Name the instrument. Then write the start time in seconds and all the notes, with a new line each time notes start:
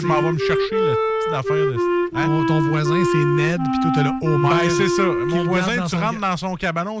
clarinet
0.00 F4
0.36 G4
0.69 A4
1.43 G4
1.73 F4
2.11 E4
2.81 F4
3.54 C4
4.22 F4